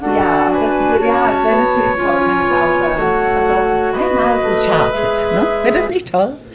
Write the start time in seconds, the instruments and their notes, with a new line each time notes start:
0.00 bassoon D4, clarinet F#4, oboe A4, flute F#5
0.50 oboe B4, flute G#5
0.97 bassoon C#4, oboe C#5, flute A5
1.47 bassoon B3
1.95 bassoon C#4, clarinet F4, flute G#5
2.46 bassoon B3
2.95 bassoon A3, clarinet F#4, flute F#5
3.93 bassoon B3, oboe B4, flute D#5
4.42 bassoon A3
4.91 bassoon G#3, clarinet G#4, flute E5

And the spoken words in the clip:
Ja, aber das ist, ja, es wäre natürlich toll, wenn es auch, ähm, also einmal so chartet, ne? Wäre das nicht toll?